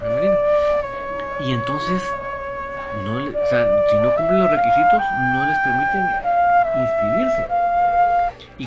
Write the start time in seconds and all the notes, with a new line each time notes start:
0.00 D5
0.81 C#5
3.32 D5
4.16 E5
4.56 F5
4.97 G5
6.23 F5
6.63 E5
7.48 F5